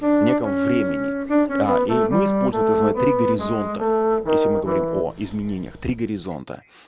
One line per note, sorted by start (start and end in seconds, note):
0.00 0.42 D4
0.42 1.26 C#4
1.29 1.48 D4
1.48 1.65 C#4
1.65 1.86 B3
1.88 2.09 A3
2.09 2.51 G3
2.51 2.93 A3
2.93 3.36 B3
3.38 3.78 G#3
3.78 4.20 A3
4.24 4.64 D#3
4.64 5.06 E3